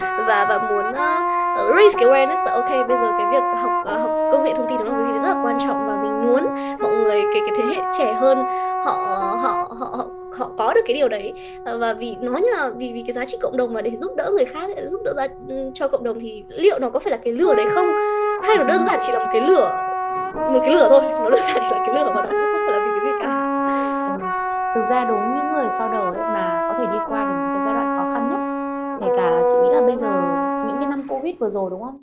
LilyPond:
\new Staff \with { instrumentName = "trombone" } { \time 4/4 \tempo 4 = 62 fis'4 f'4 fis'4 f'4 | dis'4 cis'2 gis'4 | fis'4. f'8 fis'2~ | fis'1~ |
fis'2 gis'4 fis'4~ | fis'4 dis'4 fis'4 gis'4 | cis'4 fis'2 e'4 | cis'2 b4 cis'4 | }